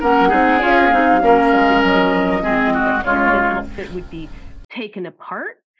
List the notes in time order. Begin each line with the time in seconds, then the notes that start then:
0.00 A#3 C#4 A#4 F#5
0.29 C4 D#4 G#4
0.60 C#4 F4 F5
0.91 C4 D#4
1.21 A#3 C#4 A#4
1.54 G#3
1.82 F#3 D#5
2.41 G#3 C4 G#4
2.73 F#4
3.03 C#3 G#3 F4 C#5